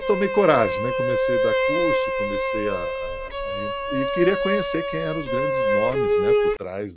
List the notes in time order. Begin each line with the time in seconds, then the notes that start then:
0.00 C5
3.30 C#5
5.26 C5
5.93 G#4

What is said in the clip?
tomei coragem, né? Comecei a dar curso, comecei a, a, a, e queria conhecer quem eram os grandes nomes, né? Por trás